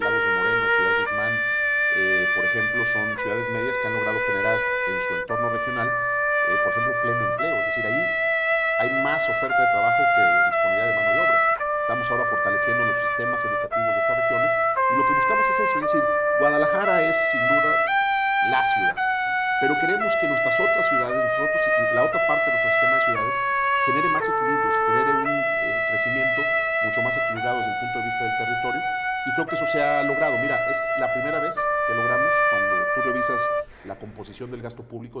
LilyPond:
\new Staff \with { instrumentName = "trumpet" } { \time 4/4 \tempo 4 = 57 ais'4 d''2 b'4~ | b'4 d''2 e''4~ | e''4 f''4 e''4 d''4~ | d''4 e''4 c''4 d''4 |
e''4 g''4 fis''4 e''4 | dis''4 e''4 cis''4 a'4 | e''2 fis''2 | e''2 d''2 | }